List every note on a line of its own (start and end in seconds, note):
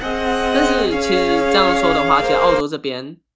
0.00 0.88 C4
0.00 2.61 G#4
0.00 0.89 D#5
0.00 0.87 F#5
0.88 2.18 C#4
0.88 2.21 C#5
0.88 2.61 F5
2.18 2.61 A#3
2.18 2.61 C5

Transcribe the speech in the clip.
但是其实这样说的话，其实澳洲这边